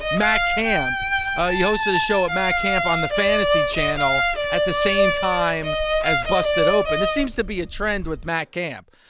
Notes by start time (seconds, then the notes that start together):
0.00 D#5
0.19 F5
0.63 G5
1.46 A5
2.27 F5
3.10 D5
3.73 D#5
3.96 F5
4.35 D5
5.63 D#5
6.03 F5
6.25 D#5
6.44 D5
6.85 D#5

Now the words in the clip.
Matt Camp. Uh, you hosted a show at Matt Camp on the Fantasy Channel at the same time as Busted Open. It seems to be a trend with Matt Camp.